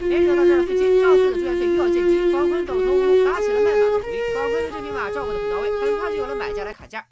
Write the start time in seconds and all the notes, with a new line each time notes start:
0.00 F4
0.67 F#4
1.32 F4
2.68 F#4
3.33 G#4
4.02 A#4
4.70 G#4